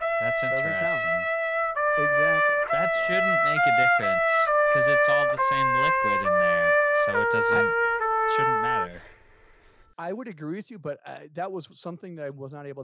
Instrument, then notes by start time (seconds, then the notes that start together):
trumpet
0.00 E5
1.75 D5
2.69 E5
3.55 F5
4.01 E5
4.46 D5
5.37 C5
6.24 D5
7.13 A#4
7.99 A4